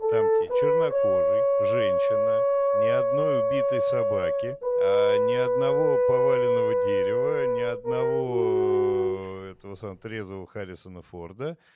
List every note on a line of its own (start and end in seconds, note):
0.00 0.46 A4
0.50 0.90 B4
0.90 4.59 C#5
4.62 7.84 B4
7.84 8.27 A#4
8.27 9.19 F#4